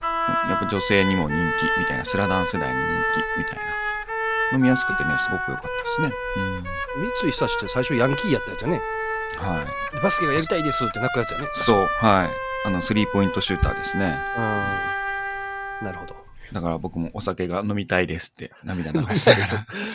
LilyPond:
\new Staff \with { instrumentName = "oboe" } { \time 4/4 \tempo 4 = 118 e'4. b'4 a'4. | b'4 a'2 gis'4 | a'4 fis'2 b'8 ais'8 | b'4 cis''8 b'4 ais'8 b'4~ |
b'4 a'4. b'8 cis''8 d''8~ | d''8 e''4 f''8 e''8 d''4. | c''4. b'4 g'4.~ | g'1 | }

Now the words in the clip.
やっぱ女性にも人気みたいな、スラダン世代に人気みたいな。飲みやすくてね、すごく良かったですね。うん。三井久志って最初ヤンキーやったやつやね。はい。バスケがやりたいですって泣くやつやね。そう、はい。あの、スリーポイントシューターですね。う。うん。なるほど。だから僕もお酒が飲みたいですって 涙流しながら。